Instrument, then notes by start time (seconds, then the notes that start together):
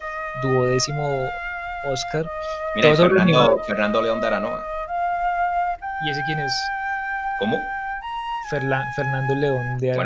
flute
0.00 D#5
0.87 F5
2.22 D#5
3.09 C#5
3.55 D#5
4.87 F5
5.80 G5
8.01 A#5
8.43 G#5